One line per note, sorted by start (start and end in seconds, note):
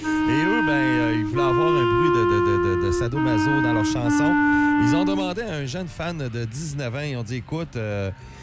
0.00 1.32 D#4
1.32 3.08 F4
3.12 4.00 D#4
4.00 5.32 D4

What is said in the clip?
Et eux, ben, euh, ils voulaient avoir un bruit de, de, de, de, de sadomaso dans leur chanson. Ils ont demandé à un jeune fan de 19 ans, ils ont dit, écoute, euh,